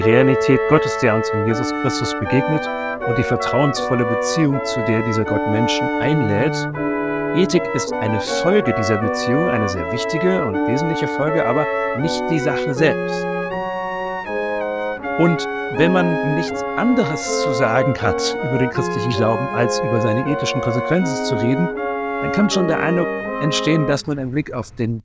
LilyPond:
<<
  \new Staff \with { instrumentName = "trumpet" } { \time 4/4 \tempo 4 = 80 e''2 fis''4 g''4 | fis''8 e''8 d''4 e''4 fis''4~ | fis''4 b'4 e''8 fis''16 g''16 fis''8 e''8 | d''4 e''4 fis''4 e''4 |
fis''4 gis''4 ais''4 gis''8 fis''8 | f''8 fis''8 gis''4 f''2 | fis''4 gis''2 fis''4~ | fis''4 f''4 dis''2 | }
  \new Staff \with { instrumentName = "horn" } { \time 4/4 cis''2 d''2 | cis''4 b'4 a'2~ | a'4 gis'4 ais'8 b'8 cis''4 | b'4 a'2 cis''4 |
fis'4 cis''2 c''4 | gis'2~ gis'8 ais'8 c''4 | ais'4 gis'8 cis''8 c''4 cis''4 | gis'2 ais'4 gis'4 | }
  \new Staff \with { instrumentName = "trombone" } { \time 4/4 a'2. d'8 e'8 | fis'2 e'4 d'4~ | d'4 e'4. d'8 cis'8 fis'8~ | fis'4 e'4 d'4 a'4 |
d'8 b'8 gis'4 fis'4 dis'4 | cis'4 dis'4 cis'4 c'4 | cis'8 dis'8 f'2. | dis'4 cis'2 c'4 | }
  \new Staff \with { instrumentName = "tuba" } { \time 4/4 a2 d'4 b4 | ais4 b4 cis'4 d'4 | d4 d'4 cis'8 b8 ais4 | b4 cis'4 d'4 cis'4 |
b4 f4 fis4 gis4 | cis'4 c'4 cis'4 a4 | ais4 f8 g8 gis4 ais4 | c'4 cis'4 g4 gis4 | }
>>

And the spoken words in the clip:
Realität Gottes, der uns in Jesus Christus begegnet und die vertrauensvolle Beziehung, zu der dieser Gott Menschen einlädt. Ethik ist eine Folge dieser Beziehung, eine sehr wichtige und wesentliche Folge, aber nicht die Sache selbst. Und wenn man nichts anderes zu sagen hat über den christlichen Glauben, als über seine ethischen Konsequenzen zu reden, dann kann schon der Eindruck entstehen, dass man im Blick auf den